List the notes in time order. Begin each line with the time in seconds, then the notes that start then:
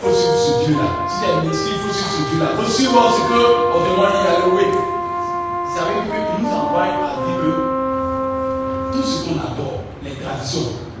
0.00 A#3
0.73 F4
1.45 G4
2.85 F4
6.07 D#4
6.41 D4
7.13 C4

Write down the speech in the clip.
faut suivre ce Dieu-là. Si tu es messie, il faut suivre ce Dieu-là. Il faut suivre ce qu'on demande il y a le oui. Ça veut dire qu'il nous envoie à dire que tout ce qu'on adore, les traditions,